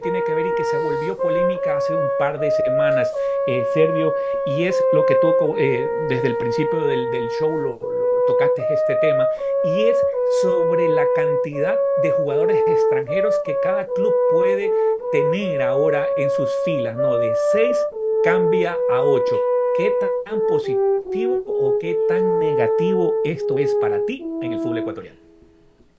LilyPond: \new Staff \with { instrumentName = "horn" } { \time 4/4 \tempo 4 = 77 ais'4. c''8 cis''4 dis''4 | cis''2 c''4 ais'4~ | ais'2 b'4 dis''4 | cis''4 b'4.~ b'16 cis''4 a'16~ |
a'8. d''8 cis''8 b'4 a'8 b'8 cis''16~ | cis''4.~ cis''16 d''4~ d''16 a'4 | b'2 a'8 g'8 fis'8 gis'8 | a'2 gis'4 e'4 | }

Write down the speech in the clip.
tiene que ver y que se volvió polémica hace un par de semanas, Servio, y es lo que tú desde el principio del, show lo, tocaste este tema, y es sobre la cantidad de jugadores extranjeros que cada club puede tener ahora en sus filas, ¿no? De seis cambia a ocho. ¿Qué tan positivo o qué tan negativo esto es para ti en el fútbol ecuatoriano?